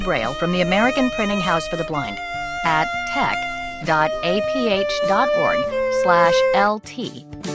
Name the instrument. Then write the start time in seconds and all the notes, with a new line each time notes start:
violin
0.00 D#5
1.94 F5
3.86 D#5
4.75 D5
5.70 C5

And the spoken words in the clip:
Braille from the American Printing House for the Blind at tech.aph.org